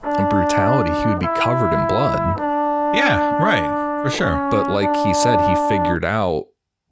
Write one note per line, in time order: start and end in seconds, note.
0.04 1.22 D4
1.22 2.37 E4
2.37 4.17 D4
4.21 4.79 C#4
4.79 5.96 D4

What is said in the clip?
brutality, he would be covered in blood. Yeah, right. For sure. But like he said, he figured out,